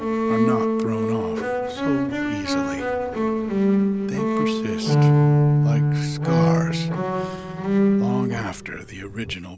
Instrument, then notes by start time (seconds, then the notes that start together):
double bass
0.00 A3
1.41 B3
1.75 C#4
2.10 D4
2.43 C#4
2.79 B3
3.14 A3
3.48 G3
4.17 A3
4.86 D3
6.23 E3
6.94 F#3
7.62 G3